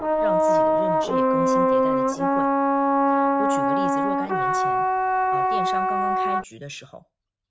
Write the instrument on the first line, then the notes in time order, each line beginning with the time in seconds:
trombone
0.00 D#4
1.09 C4
2.16 C#4
4.29 F#4